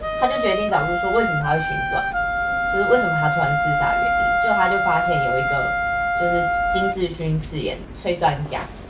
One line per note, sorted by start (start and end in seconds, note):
0.00 0.70 D#5
0.70 1.42 F5
1.42 2.12 G5
2.12 6.94 F5